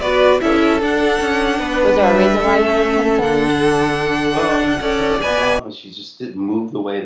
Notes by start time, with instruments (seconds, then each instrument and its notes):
0.00 cello B3, viola F#4, violin B4 D5
0.40 cello C#4, viola E4, violin A4 E5
0.80 viola D4, cello D4, violin F#5
1.20 cello C#4
1.59 cello B3, violin B4
1.99 cello G3, violin E5
2.38 cello A3, viola C#4, violin A4
3.19 cello D3, viola D4, violin F#5
4.40 cello D4
4.80 cello C#4, viola A4, violin D5
5.21 cello B3, viola B4, violin G#5